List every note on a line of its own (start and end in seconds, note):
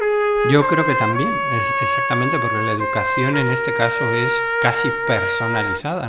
0.00 0.55 G#4
0.61 1.14 C5
1.14 2.79 C#5
2.79 3.33 C5
3.33 5.80 A#4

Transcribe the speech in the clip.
Yo creo que también, es exactamente, porque la educación en este caso es casi personalizada,